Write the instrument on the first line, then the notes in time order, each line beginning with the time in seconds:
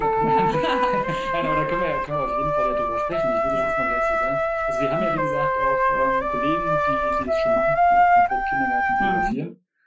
flute
0.00 A4
0.52 B4
1.03 C5
2.09 D5
3.11 E5
5.17 C5
6.20 D5
7.27 E5
7.75 F5
8.28 G5